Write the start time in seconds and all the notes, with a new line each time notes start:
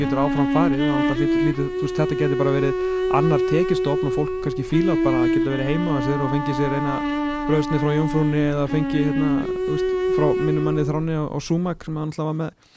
0.00 C#4
0.78 D4
1.15 E4
1.54 F#4
4.72 E4
5.49 D4
8.68 C#4
9.43 F#4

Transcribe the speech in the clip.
getur áfram farið þá lítur, lítur, veist, þetta getur bara verið annar tekistofn og fólk kannski fílar bara að geta verið heima og fengið sér eina bröðsni frá Jónfrúnni eða fengið hérna, frá mínum manni þráni á, á Sumak sem hann alltaf var með